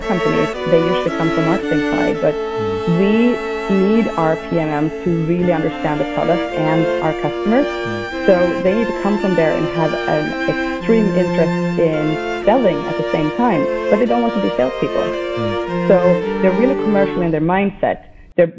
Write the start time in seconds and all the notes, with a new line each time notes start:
0.00 A3 A4 C#5 E5
0.52 B3 F#4 B4 D5
1.06 C#4 E4 A4 E5
1.61 D4 F#5
2.14 A3 C#4 E5
5.40 D4 F5
5.69 C4
5.95 A#3 D5
6.22 E4
6.48 A3 F4 C5
7.03 A#3 D5
7.56 G5
8.10 C4 E4 C5
8.65 F4 A5
8.93 E4
9.19 D4 D5
9.47 C4
9.72 A#3 G5
10.27 C4 E4 C5
10.80 F3 F4 A5
11.88 A3 F5
12.42 A#3 A#4 D5
13.48 A3 C5
14.06 A#3 A#4 D5
14.58 G4 C5 D#5
14.86 A3 F4
15.12 A#3 D5
15.42 A#4
15.67 F3 C5
15.95 A4
16.09 D#4
16.21 G3 D4 A#4
16.48 G4
16.76 D3 A4
17.00 F#4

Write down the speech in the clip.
companies, they usually come from marketing side, but hmm. we need our PMMs to really understand the product and our customers. Mm. So they need to come from there and have an extreme interest in selling at the same time, but they don't want to be salespeople. Mm. So they're really commercial in their mindset. they're